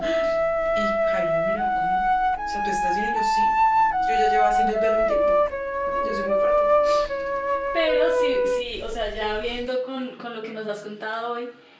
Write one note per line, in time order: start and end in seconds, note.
0.00 1.56 E5
1.56 2.35 F#5
2.36 3.14 G#5
3.14 3.92 A5
3.92 4.70 F#5
4.73 5.09 E5
5.09 5.48 D5
5.50 6.28 C#5
6.28 7.07 D5
7.08 7.86 C#5
7.86 8.65 B4